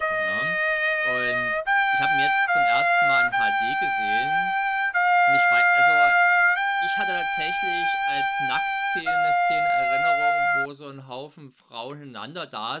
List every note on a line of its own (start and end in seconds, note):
0.00 1.64 D#5
1.65 2.47 G5
2.47 3.30 F5
3.31 4.93 G5
4.93 6.55 F5
6.55 9.02 G5
9.05 10.66 F5